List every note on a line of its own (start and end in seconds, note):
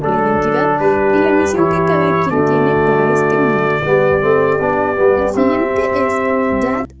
0.00 0.79 F#3
0.00 1.53 D4
0.00 0.76 A4
0.00 0.79 A4
0.79 1.54 G3
0.79 2.30 G4
0.79 1.55 B4
1.54 2.29 E3
1.54 2.29 E4
1.54 2.30 C#5
2.29 3.81 D3
2.29 3.81 A3
2.29 3.82 F#4
2.29 5.34 D5
3.84 4.22 G3
3.84 4.20 B3
3.84 6.85 G4
4.20 4.60 A3
4.20 4.58 C4
4.59 4.98 B3
4.59 4.95 D4
4.95 5.34 G3
4.95 5.33 B3
5.34 6.85 C4
5.34 6.85 E5